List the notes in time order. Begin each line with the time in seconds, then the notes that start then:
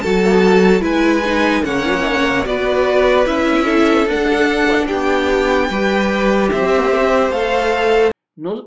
0.00 F#3 F#4 A4 A5
0.80 G#3 E4 B4 G#5
1.25 D#4
1.63 A#3 C#4 C#5 F#5
2.45 B3 F#4 B4 D5
3.26 C#4 E4 E5
3.64 A4
4.07 D4 F#5
4.86 B3 G4 G5
5.69 G3 G4 B4
6.51 C4 C5 E5
7.29 A3 A4 F5